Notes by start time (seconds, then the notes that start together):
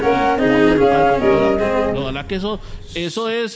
0.00 A#3 C#4 A#4 F#5
0.36 C4 D#4 G#4 D#5
0.77 C#4 F5
1.19 G3 A#4 D#5
1.58 G#3 C4 G#4